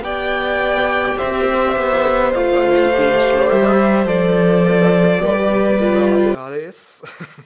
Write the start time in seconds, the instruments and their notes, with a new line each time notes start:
0.00 cello B3, viola G4, violin D5 G5
1.17 cello C4, violin C5 E5
1.76 cello B3
2.33 cello A3, viola F4, violin F5
2.93 viola G4
3.49 cello G3, violin E5
4.05 cello F3, viola A4, violin D5
5.20 cello G3, viola G4, violin B4
5.79 viola F4